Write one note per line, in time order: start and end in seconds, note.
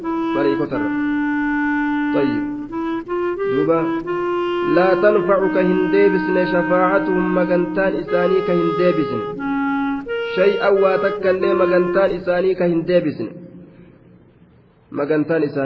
0.00 0.67 E4
0.70 2.68 D4
2.68 3.02 E4
3.06 3.36 F4
3.36 3.68 G4
3.68 4.02 E4
4.04 5.37 F4
5.37 8.04 D#4
8.04 9.35 G#4
9.35 10.02 C#4
10.05 10.72 A#4
10.72 11.20 G#4
11.20 11.37 F#4
11.38 12.05 F4